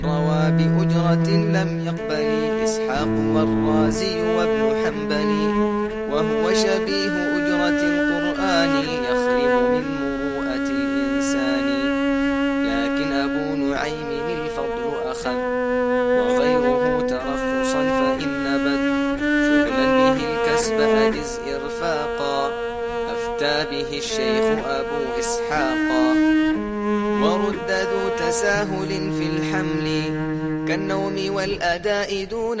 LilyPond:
\new Staff \with { instrumentName = "cello" } { \time 4/4 \tempo 4 = 61 e2 a4 a,4 | a4 gis4 a4 d'4~ | d'8 cis'8 b4 cis'2~ | cis'2 ais4. b8~ |
b4. c'4 cis'4 d'8 | c'8 ais8 a8 ais2~ ais8~ | ais8 a8 ais4 dis'4 gis4 | ais4 dis2. | }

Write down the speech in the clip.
روى بأجرة لم يقبل إسحاق والرازي وابن حنبل وهو شبيه أجرة القرآن يخرم من مروءة الإنسان لكن أبو نعيم الفضل أخذ وغيره ترخصا فإن بذ شغلا به الكسب أجز إرفاقا أفتى به الشيخ أبو إسحاقا. ورد ذو تساهل في الحمل كالنوم والأداء دون